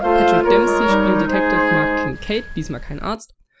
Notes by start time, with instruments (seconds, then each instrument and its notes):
0.00 bassoon A3, clarinet F4, oboe C5, flute F5
0.43 bassoon A#3, oboe A#4, flute C#5
0.64 bassoon G#3
0.85 bassoon G3, clarinet D#4
1.25 bassoon G#3, oboe G#4, flute C5